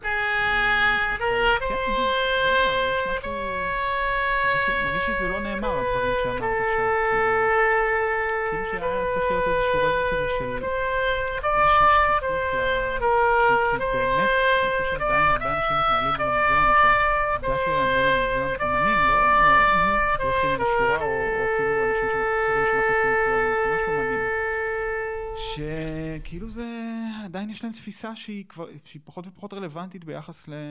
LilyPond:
\new Staff \with { instrumentName = "oboe" } { \time 4/4 \tempo 4 = 75 gis'4. ais'8 c''2 | cis''2. b'4 | a'2. b'4~ | b'4~ b'16 c''4 d''4 c''8.~ |
c''16 ais'4 c''4. d''8 e''8.~ | e''16 d''4. c''4. d''8.~ | d''4~ d''16 c''8 ais'8 a'4.~ a'16~ | a'1 | }